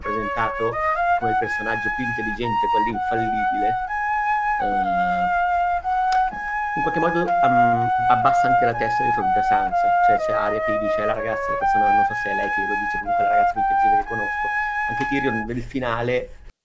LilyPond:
\new Staff \with { instrumentName = "flute" } { \time 4/4 \tempo 4 = 124 cis''4. dis''8 f''8 fis''8 gis''4~ | gis''4 ais''4 fis''2 | gis''4. fis''8 f''2 | fis''4 gis''2 f''4 |
fis''4 f''4 gis''4 fis''4 | f''4 dis''2 cis''4 | g''4 gis''2 f''4 | g''4 gis''2. | }